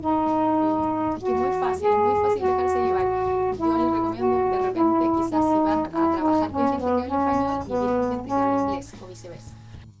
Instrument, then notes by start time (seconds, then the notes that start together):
saxophone
0.00 D#4
1.19 F#4
1.79 G#4
2.37 F#4
3.56 E4
4.16 F#4
4.72 E4
5.29 D#4
5.90 E4
6.18 D#4
6.50 C#4
6.79 B3
7.05 C#4
7.66 B3
8.25 C#4